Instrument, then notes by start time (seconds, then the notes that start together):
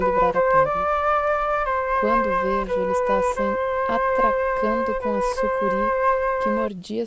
flute
0.00 B4
0.34 C5
0.65 D5
1.65 C5
2.67 B4
3.35 C5
5.01 B4
5.35 C5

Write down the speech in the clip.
livrar a perna. Quando vejo, ele está sendo atracando com a sucuri que mordia